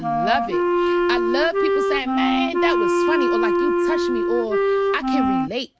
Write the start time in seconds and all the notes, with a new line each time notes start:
0.00 A#3
0.48 F4
1.51 G4
2.02 C4
2.51 F4
4.47 G4
4.99 C4